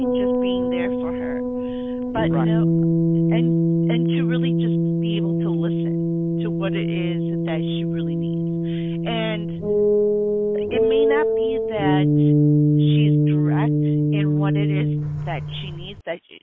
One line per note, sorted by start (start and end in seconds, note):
0.00 2.14 B3
2.16 9.61 E3
9.61 10.68 G#3
10.72 11.78 A3
11.78 14.99 D3